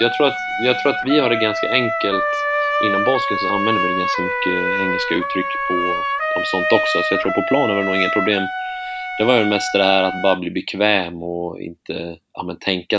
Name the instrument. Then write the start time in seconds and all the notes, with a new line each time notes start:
trumpet
0.00 F#5
1.08 E5
2.11 D5
3.14 C#5
4.14 B4
5.19 C#5
6.19 D#5
7.26 E5
8.31 F#5